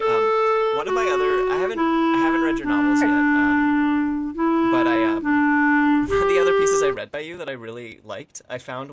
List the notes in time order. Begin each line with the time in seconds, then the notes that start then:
0.00 A4
0.85 F#4
1.74 E4
2.62 D4
4.34 E4
5.21 D4
6.08 G4